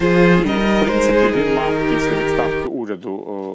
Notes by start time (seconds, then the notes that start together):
0.00 F3 F4 G#4 C5
0.44 G3 D#4 A#4 D#5
0.87 G#3 C5
1.13 G#4
1.31 D#3 A#4
1.78 G4